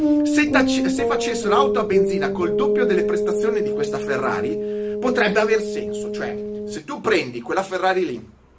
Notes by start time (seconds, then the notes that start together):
0.00 D4
0.50 C4
0.98 A#3
1.41 G#3
1.90 G3
2.40 G#3